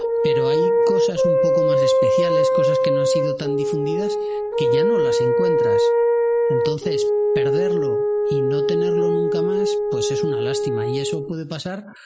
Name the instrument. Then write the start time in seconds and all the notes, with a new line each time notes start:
horn
0.00 A#4
1.15 C5
3.41 G#4
4.52 A#4
6.81 G#4